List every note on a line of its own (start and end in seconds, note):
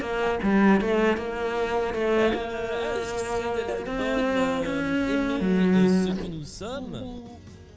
0.00 0.38 A#3
0.42 0.80 G3
0.80 1.17 A3
1.17 1.94 A#3
1.94 2.32 A3
2.34 3.86 A#3
3.86 4.63 C4
4.65 5.40 C#4
5.40 6.17 F#3